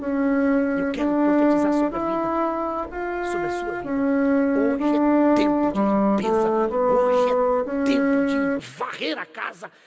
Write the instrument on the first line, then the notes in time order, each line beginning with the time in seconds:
bassoon
0.00 C#4
0.97 D4
1.91 E4
2.90 F4
3.84 C#4
4.78 D4
5.74 G3
6.21 A3
6.69 B3
7.65 C#4